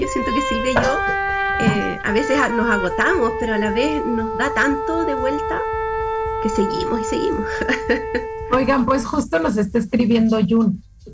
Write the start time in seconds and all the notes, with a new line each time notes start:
0.00 C5
0.80 G4
2.07 A4
2.47 A#4
2.88 A4